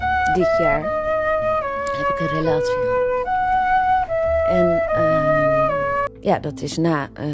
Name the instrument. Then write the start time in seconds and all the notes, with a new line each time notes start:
flute
0.00 F#5
0.39 E5
0.80 D#5
1.61 C#5
2.43 B4
3.24 F#5
4.07 E5
4.87 D#5
5.69 C#5